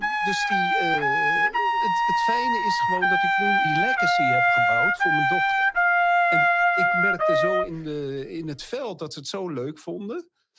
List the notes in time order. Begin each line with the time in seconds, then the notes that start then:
0.00 G#5
0.50 G5
1.00 G#5
1.53 A#5
3.01 G5
3.97 F5
4.99 G5
5.74 F5
7.19 D#5